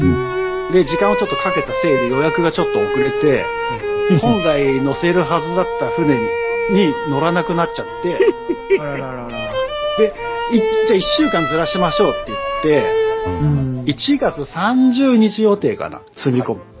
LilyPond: \new Staff \with { instrumentName = "violin" } { \time 4/4 \tempo 4 = 142 fis'2 b'4 cis''4 | c''4 ais'4 gis'2 | ais'4 gis'4 dis''4 ais'4~ | ais'1~ |
ais'1~ | ais'2 dis''8 c''8 d''4 | ais'4 a'4 d''8 e''4 d''8~ | d''4 cis''4 a'2 | }